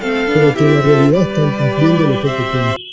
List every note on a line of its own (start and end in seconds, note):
0.00 0.27 A3
0.00 0.26 C4
0.00 0.53 A4
0.00 0.55 F5
0.26 0.55 B3
0.26 0.54 D4
0.53 1.12 C4
0.53 0.82 E4
0.53 0.81 G4
0.53 1.10 E5
0.81 1.13 F4
0.81 1.09 A4
1.13 2.21 G3
1.13 2.76 G4
1.13 2.24 B4
1.13 2.24 D5
2.21 2.76 C4
2.21 2.76 C5
2.21 2.76 E5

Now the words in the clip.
pero que en la realidad están cumpliendo lo poco que hay.